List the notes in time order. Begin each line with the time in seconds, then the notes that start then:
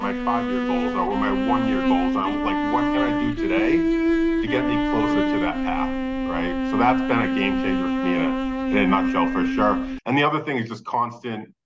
0.00 B3
1.11 C4
2.24 D4
3.37 E4
4.46 D4
5.52 C4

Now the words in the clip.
my five year goals are, what my one year goals are. Like, what can I do today to get me closer to that path? Right. So that's been a game changer for me in a in a nutshell for sure. And the other thing is just constant